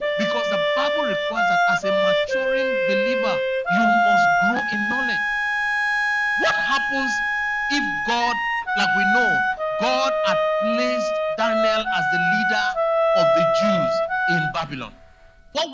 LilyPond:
\new Staff \with { instrumentName = "clarinet" } { \time 4/4 \tempo 4 = 132 d''2. f''4 | d''4 c''2. | f''2 gis''2~ | gis''1~ |
gis''2 ais''4 fis''4~ | fis''4 dis''2.~ | dis''4 e''4 fis''2 | e''2. fis''4 | }